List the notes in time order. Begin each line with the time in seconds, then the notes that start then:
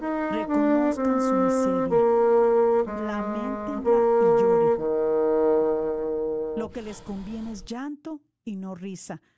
0.00 D#4
0.48 D4
0.95 C4
1.89 A#3
2.86 G#3
3.84 A#3
4.77 D#3